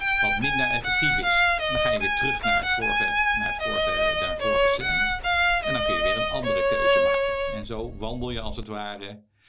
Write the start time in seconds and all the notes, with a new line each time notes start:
0.00 G5
0.42 G#5
0.83 F#5
1.22 F5
1.59 D#5
2.00 G#5
2.42 F5
2.62 F#5
2.81 G#5
3.59 D#5
4.39 C#5
4.80 F#5
5.23 F5
5.62 D#5
6.43 C#5